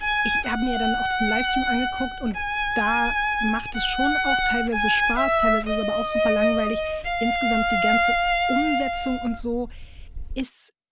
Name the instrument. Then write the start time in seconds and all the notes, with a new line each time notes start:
violin
0.00 G#5
0.44 F#5
2.33 G#5
3.73 F#5
4.71 G#5
5.16 E5
5.66 D#5
7.03 F5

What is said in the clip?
Ich habe mir dann auch diesen Livestream angeguckt und da macht es schon auch teilweise Spaß, teilweise ist es aber auch super langweilig. Insgesamt die ganze Umsetzung und so ist